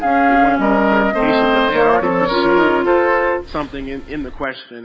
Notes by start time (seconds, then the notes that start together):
0.00 C#4 G#4 F5
0.58 G3 A#4 D#5
1.13 A3 C4 C5
1.72 A#3 C#5
2.00 F3 C4 A4
2.27 C#4 F4 A#4
2.56 D#4
2.83 F4 A4 C5